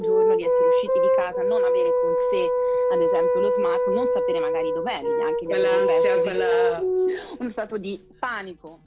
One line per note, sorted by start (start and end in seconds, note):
0.00 0.42 A4
0.42 0.85 B4
0.85 1.27 C5
1.31 5.01 B4
5.01 5.44 A#4
5.45 6.31 B4
6.34 6.77 A#4
6.77 7.20 F#4